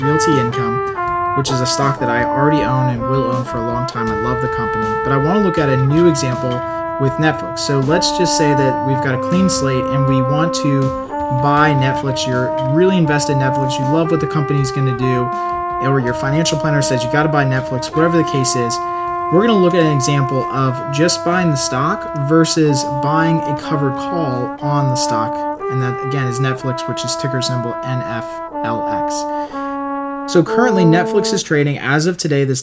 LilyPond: \new Staff \with { instrumentName = "trombone" } { \time 4/4 \tempo 4 = 61 a'8 g'8 f'8 e'8 d'4 c'8 e'8 | a'2 e'2 | d'4~ d'16 c'2 d'8.~ | d'16 dis'4 d'4 g'4 f'8.~ |
f'16 dis'2 f'4.~ f'16~ | f'4 e'2 d'4 | cis'4 d'4 g'4 e'4~ | e'4 d'4 cis'4 a4 | }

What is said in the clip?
Realty Income which is a stock that I already own and will own for a long time. I love the company, but I want to look at a new example with Netflix. So let's just say that we've got a clean slate and we want to buy Netflix. You're really invested in Netflix. You love what the company is going to do, or your financial planner says you got to buy Netflix, whatever the case is. we're going to look at an example of just buying the stock versus buying a covered call on the stock. And that, again, is Netflix, which is ticker symbol NFLX. So currently, Netflix is trading as of today, this